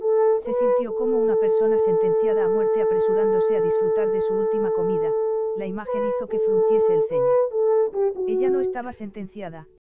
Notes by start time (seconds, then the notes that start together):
0.00 A4
0.45 B4
0.87 A4
5.85 B4
6.29 A4
7.09 B4
7.51 A4
7.93 G4
8.15 F#4